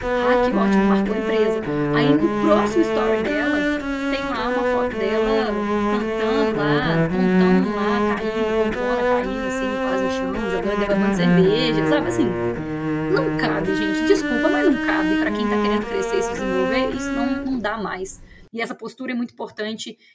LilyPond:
\new Staff \with { instrumentName = "cello" } { \time 4/4 \tempo 4 = 110 b4 g4 a4 d4 | gis4 a4 d'4 cis'4 | b4 a4 gis4 a4 | d8 e8 fis4 gis4 a4 |
b4 c'2 ais8 gis8 | g8 f8 dis4 ais,4 dis4~ | dis4 dis'4 d'4 dis'4 | gis4 ais4 c'4 cis'4 | }